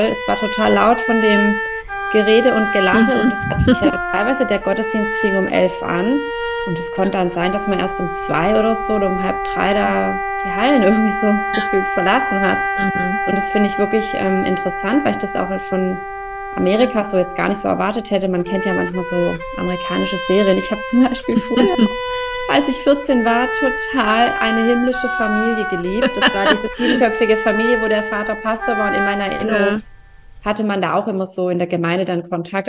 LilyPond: \new Staff \with { instrumentName = "oboe" } { \time 4/4 \tempo 4 = 65 b'4 a'4 g'2 | f'4 a'4 ais'2 | g'1~ | g'1~ |
g'1 | a'8 b'8 c''2 b'4~ | b'4 a'4 g'4 fis'4 | b'4 a'2 g'4 | }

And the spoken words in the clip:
Es war total laut von dem Gerede und Gelache mhm. und es hat mich ja teilweise der Gottesdienst fing um elf an und es konnte dann sein, dass man erst um zwei oder so oder um halb drei da die Hallen irgendwie so ja. gefühlt verlassen hat. Mhm. Und das finde ich wirklich ähm, interessant, weil ich das auch von Amerika so jetzt gar nicht so erwartet hätte. Man kennt ja manchmal so amerikanische Serien. Ich habe zum Beispiel früher, als ich 14 war, total eine himmlische Familie geliebt. Das war diese siebenköpfige Familie, wo der Vater Pastor war und in meiner Erinnerung ja hatte man da auch immer so in der Gemeinde dann Kontakt.